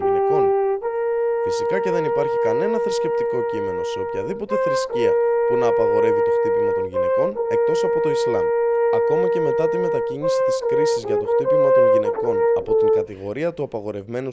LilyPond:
\new Staff \with { instrumentName = "horn" } { \time 4/4 \tempo 4 = 147 g'2 ais'2~ | ais'1~ | ais'2. c''4 | ais'1~ |
ais'4 c''4 ais'2~ | ais'1~ | ais'4 c''4 ais'4 gis'8 ais'8 | c''4. ais'16 a'16 ais'4 a'4 | }